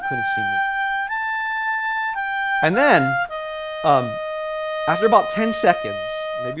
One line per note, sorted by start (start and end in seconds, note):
0.00 1.08 G5
1.08 2.14 A5
2.14 2.69 G5
2.72 3.27 F5
3.28 6.56 D#5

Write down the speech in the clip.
couldn't see me. And then, um, after about 10 seconds, maybe